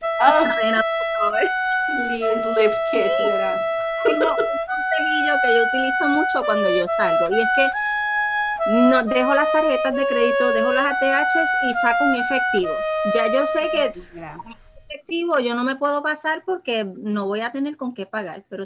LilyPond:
\new Staff \with { instrumentName = "clarinet" } { \time 4/4 \tempo 4 = 138 e''2. fis''4~ | fis''4 e''2.~ | e''2~ e''8. fis''4~ fis''16~ | fis''2~ fis''8. d''4 e''16~ |
e''8. fis''4 gis''2 e''16~ | e''8. dis''2 cis''4~ cis''16~ | cis''4 fis''2 f''4 | fis''4 dis''2. | }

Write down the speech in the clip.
Oh. lift kids, verás consejillo que yo utilizo mucho cuando yo salgo y es que no dejo las tarjetas de crédito, dejo las ATHs y saco un efectivo. Ya yo sé que efectivo yo no me puedo pasar porque no voy a tener con qué pagar, pero